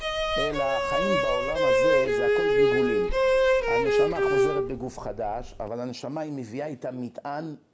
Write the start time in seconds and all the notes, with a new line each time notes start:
0.00 D#5
0.53 C#5
1.54 C5
2.06 G#4
3.11 C5
3.61 A#4
3.85 G#4
4.15 G4